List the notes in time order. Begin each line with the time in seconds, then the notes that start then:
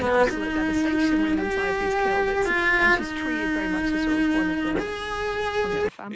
0.00 B3
0.29 D#4
1.37 G4
2.45 F4
2.98 D#4
4.79 G#4